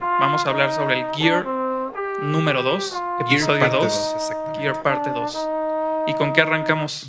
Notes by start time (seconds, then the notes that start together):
0.00 F4
0.48 D#4
1.22 D4
1.43 C4
1.94 G4
2.91 F4
3.40 D#4
4.85 D4
5.33 D#4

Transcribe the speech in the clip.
Vamos a hablar sobre el Gear número 2, Gear episodio parte 2. dos, exactamente. Gear parte 2. ¿Y con qué arrancamos?